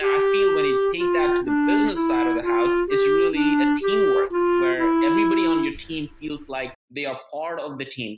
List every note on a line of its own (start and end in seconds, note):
0.00 0.95 G4
0.96 1.43 F4
1.44 1.91 D4
1.92 2.40 E4
2.42 2.87 F4
2.87 3.32 G4
3.32 3.79 D4
3.80 4.28 G4
4.30 4.76 F4
4.76 5.71 E4